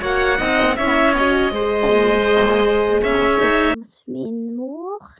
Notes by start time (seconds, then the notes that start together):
0.00 A#3 F#4 C#5 F#5
0.37 C4 D#4 D#5
0.76 C#4 E4 C#5 E5
1.16 F#4 D#5
1.51 G#3 G#4 C5
3.01 C#4 C#5 E5
3.39 D#4